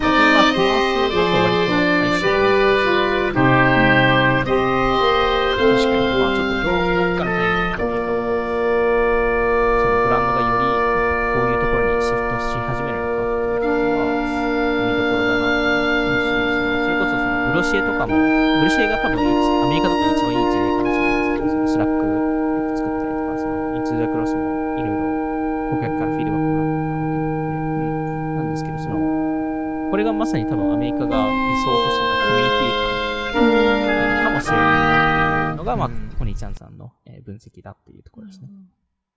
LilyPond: <<
  \new Staff \with { instrumentName = "oboe" } { \time 4/4 \tempo 4 = 54 dis''4 d''2 c''4 | dis''4 f''4. dis''8 d''4~ | d''1~ | d''16 f''2.~ f''8.~ |
f''16 g''4 ais''4. gis''8 g''8.~ | g''1~ | g''1~ | g''4 f''2 dis''4 | }
  \new Staff \with { instrumentName = "oboe" } { \time 4/4 d''8 c''4. b'4 g'4 | c''2 ais'8 a'8 ais'4~ | ais'1~ | ais'1~ |
ais'1~ | ais'1~ | ais'1 | c''2 ais'8 gis'8 g'4 | }
  \new Staff \with { instrumentName = "saxophone" } { \time 4/4 dis'8 g'8 gis'8 d'8 g'8 f'8 dis'4 | g'4 c'4 f'2~ | f'1~ | f'16 d'2.~ d'8.~ |
d'16 dis'4 f'8. dis'16 f'4 dis'8.~ | dis'1~ | dis'1~ | dis'2 d'4 ais4 | }
  \new Staff \with { instrumentName = "tuba" } { \time 4/4 c'4 f4 g4 c4 | c'8 ais8 a8 g8 f4 ais4~ | ais1~ | ais1~ |
ais16 dis'4 d'2 dis'8.~ | dis'2.~ dis'16 dis8.~ | dis2 dis'4. d'8 | c'8 ais8 gis4 ais4 dis4 | }
>>